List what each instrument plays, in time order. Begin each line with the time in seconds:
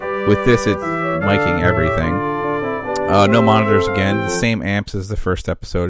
0.00 tuba G3, trombone G4, horn B4, trumpet D5
0.81 tuba E3, trumpet E5
1.01 horn C#5
1.20 tuba D3, trombone A4, horn D5, trumpet F5
1.60 tuba A2, horn C#5, trumpet E5
1.84 trombone G4
2.02 tuba D3, trombone F4, horn A4, trumpet D5
2.41 tuba D4
2.61 tuba C4, trombone E4
2.83 tuba B3, trombone D4, horn G4
3.24 trombone C4, tuba C4, trumpet E5
3.63 tuba A3, horn A4
3.86 trumpet F5
4.03 tuba E3, horn G4, trumpet G5
4.24 tuba F3, horn A4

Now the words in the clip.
with this, it's miking everything. Uh, no monitors again. The same amps as the first episode.